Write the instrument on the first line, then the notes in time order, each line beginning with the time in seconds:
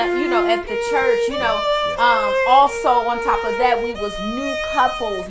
violin
0.00 F4
0.66 A#4
1.30 D5
1.96 C5
2.66 A#4
3.94 D#5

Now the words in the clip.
at, you know, at the church, you know. yeah. Um, also on top of that, we was new couples.